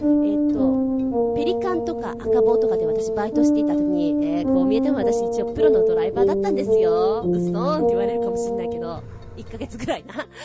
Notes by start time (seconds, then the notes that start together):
0.00 D4
0.57 C4
1.11 A#3
2.24 A3
3.32 D4
4.43 C4
5.00 A#3
5.57 A3
6.15 G3
6.65 A3
7.22 F3
7.78 A#3